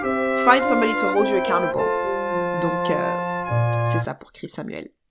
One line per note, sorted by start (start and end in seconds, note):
0.00 0.60 C4
0.00 0.58 G4
0.00 0.90 C5
0.00 0.57 E5
0.57 1.17 D4
0.57 1.18 F4
0.57 1.15 F5
0.91 1.17 B4
1.15 1.44 C4
1.15 1.76 E4
1.15 3.48 C5
1.15 1.73 G5
1.44 1.73 A#3
1.76 2.03 A3
1.76 4.05 F4
1.76 3.45 A5
2.03 2.30 G3
2.30 3.46 F3
3.45 4.05 A#2
3.45 4.05 D5
3.45 4.02 G#5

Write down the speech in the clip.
find somebody to hold you accountable. Donc, euh, c'est ça pour Chris Samuel.